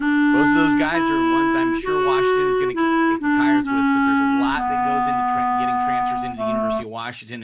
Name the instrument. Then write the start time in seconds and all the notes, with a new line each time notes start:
clarinet
0.00 D4
0.90 E4
1.82 F#4
2.73 E4
3.19 D4
3.63 C#4
4.55 B3
6.36 A3